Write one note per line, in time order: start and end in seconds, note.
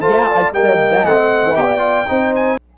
0.00 0.52 A3
0.00 0.53 F4
0.00 0.27 C5
0.00 0.52 A5
0.28 0.53 D5
0.52 1.04 G3
0.52 1.05 A#3
0.52 1.56 D#5
0.52 1.05 G5
1.04 1.56 A3
1.04 1.55 C4
1.04 1.55 F#5
1.55 2.08 B3
1.55 1.78 G4
1.55 2.08 D5
1.55 2.33 G5
1.78 2.04 F4
2.07 2.58 C4
2.07 2.58 D#4
2.07 2.58 C5
2.35 2.58 G#5